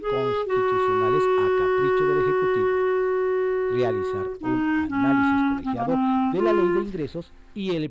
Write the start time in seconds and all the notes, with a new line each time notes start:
0.00 G#4
0.46 F#4
4.40 D#4
4.87 C#4
5.62 C4
5.74 A#3
5.86 C4
6.35 F4